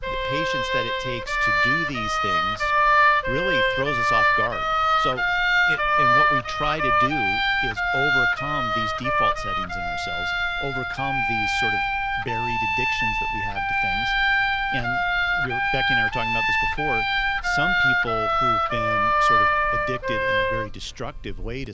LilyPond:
\new Staff \with { instrumentName = "oboe" } { \time 4/4 \tempo 4 = 93 c''2 d''4 dis''4 | d''4 c''4 d''4 dis''4 | f''4 d''4 dis''8 d''8 g''4 | f''4 dis''4 d''8 dis''8 f''4~ |
f''4 g''2 a''4~ | a''4 g''2 f''4 | g''4 a''4 g''4 f''4 | e''4 d''2 c''4 | }